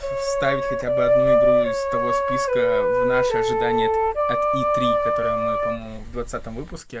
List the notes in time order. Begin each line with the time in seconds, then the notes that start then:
0.00 C#5
0.85 D5
1.65 C#5
2.48 B4
3.30 A4
4.14 D5